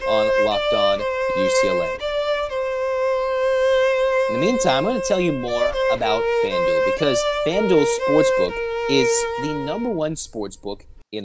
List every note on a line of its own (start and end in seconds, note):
0.00 0.50 C5
0.51 0.98 D5
0.98 1.98 C5
2.00 2.49 D5
2.49 5.47 C5
5.47 5.72 D5
5.73 5.98 C5
6.02 6.49 A#4
6.49 6.98 C5
6.98 7.48 D5
7.51 7.98 A#4
7.98 8.48 C5
8.48 9.98 A#4